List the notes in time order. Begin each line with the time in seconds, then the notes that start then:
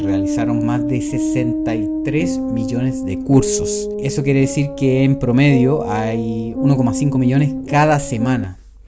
0.00 D4
1.07 D#4
2.18 C4
3.29 G#3
4.39 C#4
5.48 A#3
6.54 C4
7.67 C#4
8.18 C4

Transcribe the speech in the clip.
realizaron más de 63 millones de cursos. Eso quiere decir que en promedio hay 1,5 millones cada semana.